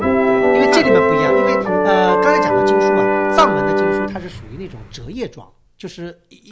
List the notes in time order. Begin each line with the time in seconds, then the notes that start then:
0.00 C4 E4 G4 E5
0.41 B3 D4
0.81 A3 C4 C5
1.23 G3 B4
1.65 F#3 D4 A4 D5
2.07 C5
2.48 G3 G4 B4